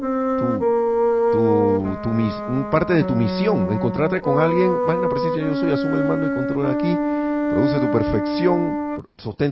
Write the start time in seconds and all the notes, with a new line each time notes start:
0.00 C4
0.59 A#3
1.83 G#3
2.98 F#3
4.22 B3
5.38 C#4
6.60 D4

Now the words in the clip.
tu, tu, tu parte de tu misión, encontrarte con alguien, magna presencia yo soy, asume el mando y control aquí, produce tu perfección, sostén